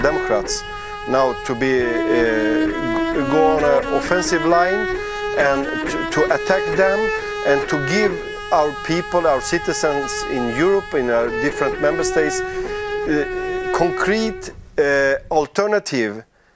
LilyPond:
\new Staff \with { instrumentName = "cello" } { \time 4/4 \tempo 4 = 133 fis'4 gis'2. | e'4 dis'4 e'4 cis'4 | b8 cis'8 dis'8 e'8 fis'4 gis'4 | cis'8 dis'8 e'8 fis'8 gis'4 a'4 |
gis'4 fis'4 gis'2~ | gis'1~ | gis'4 a'8 gis'8 fis'2 | gis'4 fis'2. | }